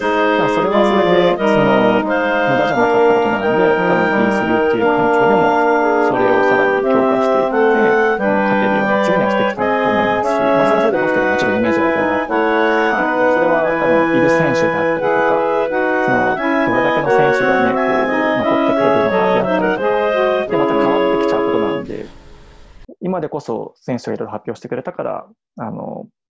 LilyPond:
<<
  \new Staff \with { instrumentName = "clarinet" } { \time 4/4 \tempo 4 = 88 c''4 d''4 dis''4 f''4~ | f''4 g''2 f''4~ | f''4 g''4 e''4 fis''4 | g''2 gis''4 e''4 |
fis''4 gis''4 fis''2 | gis''2 fis''8 e''8 fis''4 | gis''4 fis''4 gis''4 e''4 | dis''8 e''16 fis''16 dis''4 cis''2 | }
  \new Staff \with { instrumentName = "clarinet" } { \time 4/4 gis'2 ais'4 c''4 | ais'1~ | ais'8 gis'8 g'2 a'4 | b'4 d''8 cis''8 dis''4 cis''4 |
b'2 cis''4 b'4~ | b'1 | e''8 dis''8 cis''4 e''8 dis''4 cis''8~ | cis''8 c''16 ais'16 c''4 gis'2 | }
  \new Staff \with { instrumentName = "saxophone" } { \time 4/4 dis'4 f'4 dis'2 | d'4 dis'2 d'4~ | d'2 c'2 | d'4 b'4 gis'2 |
fis'4 e'8 dis'8 e'4 dis'4 | e'2 gis'4 fis'4 | e'4 fis'4. dis'8 e'8 gis'8 | a'8 dis'8 gis'8 fis'8 e'2 | }
  \new Staff \with { instrumentName = "bassoon" } { \time 4/4 gis4 g8 f8 g4 gis4 | ais4 dis8 f8 g8 dis8 ais4~ | ais4 b4 c'4 a4 | g2 c'4 cis'4 |
dis'4 e'4 a4 b4 | e2 e'4 dis'4 | cis'8 b8 ais8 c'4. cis'4 | fis4 gis4 cis2 | }
>>